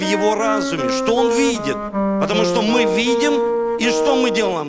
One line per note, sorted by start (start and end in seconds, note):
0.00 0.37 D#4
0.37 0.75 C#4
0.76 1.14 C4
1.15 1.53 A#3
1.53 1.91 G#3
1.92 2.30 G3
2.30 2.65 F3
2.65 3.03 D#3
3.04 3.80 A#3
3.80 4.53 D#3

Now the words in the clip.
его разуме, что он видит. Потому что мы видим, и что мы делаем?